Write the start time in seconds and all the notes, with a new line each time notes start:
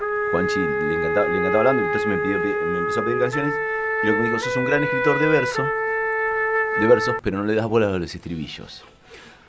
0.00 G#4
3.32 A4
4.42 B4
5.55 A4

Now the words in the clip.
Juanchi le encantaba, le encantaba hablando, entonces me, pidió, me empezó a pedir canciones y lo que me dijo, sos un gran escritor de verso, de versos, pero no le das bola a los estribillos.